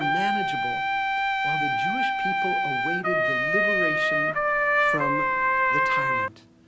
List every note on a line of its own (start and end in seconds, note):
0.00 3.04 G5
3.04 4.33 D#5
4.34 4.99 D5
4.99 6.28 C5